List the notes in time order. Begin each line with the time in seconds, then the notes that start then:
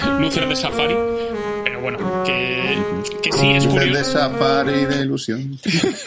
0.00 C#4
0.33 C4
0.72 A#3
1.33 G#3
2.02 F#3
2.65 G#3
3.35 C#3
3.99 C4
4.31 A#3
4.66 C4